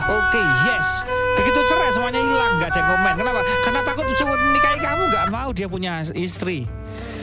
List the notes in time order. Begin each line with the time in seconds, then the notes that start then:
0.00 F#4
1.07 B4
2.12 A#4
2.68 F#4
3.17 B4
4.01 C5
4.25 D5
4.77 E5